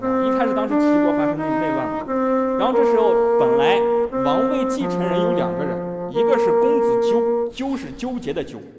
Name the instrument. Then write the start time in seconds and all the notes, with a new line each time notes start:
bassoon
0.00 C4
0.68 D4
1.37 D#4
2.06 C4
2.71 A#3
4.11 C4
4.79 F3
6.13 A#3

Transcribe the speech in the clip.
你看，一开始当时齐国发生内内乱了，然后这时候本来王位继承人有两个人，一个是公子纠，纠是纠结的纠，